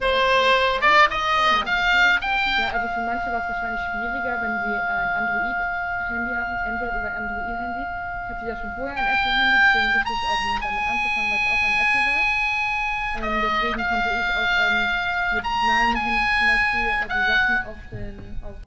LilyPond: \new Staff \with { instrumentName = "oboe" } { \time 4/4 \tempo 4 = 109 c''4. d''8 dis''4 f''4 | g''4 f''2.~ | f''1~ | f''1~ |
f''16 g''2 ais''4 gis''8.~ | gis''1 | dis''4 f''2. | ais''4 gis''2 fis''4 | }